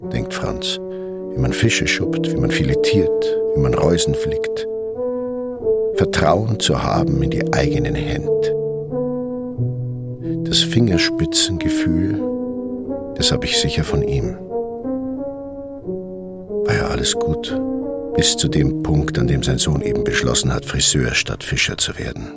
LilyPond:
\new Staff \with { instrumentName = "tuba" } { \time 4/4 \tempo 4 = 91 fis2. e4 | a2.~ a8 b8~ | b8 a8 g8 fis4 e4 d8~ | d8 a4 b4 b,4 e8~ |
e8 e'4 dis'4 b4 cis'8 | b8 ais8 gis8 fis8 ais8 c'8 cis'4 | fis4 gis4 ais8 c'8 cis'8 ais8 | dis4 f8 fis8 gis4 cis4 | }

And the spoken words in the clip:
denkt Franz, wie man Fische schuppt, wie man filetiert, wie man Reusen flickt. Vertrauen zu haben in die eigenen Hände. Das Fingerspitzengefühl, das habe ich sicher von ihm war ja alles gut. Bis zu dem Punkt, an dem sein Sohn eben beschlossen hat, Friseur statt Fischer zu werden.